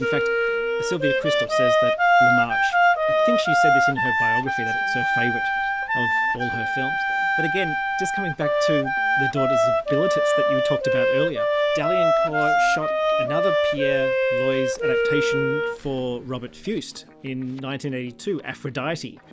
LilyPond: \new Staff \with { instrumentName = "clarinet" } { \time 4/4 \tempo 4 = 122 ais'2 c''8 d''8 dis''4 | f''4 g''8 f''8 dis''4 f''4 | a''4 g''2. | a''4 g''2.~ |
g''4 d''4 g''4 e''4 | d''2 c''4 d''4 | e''4 f''4 dis''4 d''4 | c''2 ais'2 | }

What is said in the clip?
In fact, Sylvia Kristel says that L'Image, I think she said this in her biography, that it's her favourite of all her films. But again, just coming back to the Daughters of Bilitis that you talked about earlier, Daillencourt shot another Pierre Louÿs adaptation for Robert Fuest in 1982, Aphrodite.